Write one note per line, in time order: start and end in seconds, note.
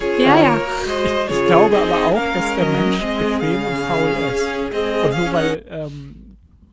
0.00 0.21 C#4
0.00 0.64 F4
0.00 0.41 G#4
0.00 0.84 C#5
0.21 0.42 C4
0.43 0.84 A#3
0.43 0.86 A#4
0.64 1.29 F#4
0.84 1.27 G#3
0.84 1.29 C5
0.84 1.27 D#5
1.27 1.71 C#3
1.27 1.70 F4
1.27 2.13 G#4
1.27 1.70 C#5
1.70 2.12 C4
1.70 2.13 D#4
1.70 2.14 D#5
2.12 2.33 A#3
2.12 3.00 C#4
2.12 2.99 A#4
2.12 2.57 F5
2.36 2.57 G#3
2.57 3.00 F#3
2.57 3.39 D#5
3.00 3.42 G#3
3.00 3.43 C4
3.00 5.55 G#4
3.39 4.28 C#3
3.39 4.71 C#4
3.39 4.68 F5
4.28 4.71 C#4
4.71 5.13 G#3
4.71 5.12 C4
4.71 5.11 D#5
5.11 5.55 C#4
5.11 5.35 C#4
5.11 5.32 F5
5.35 5.55 D#4
5.35 5.55 F#5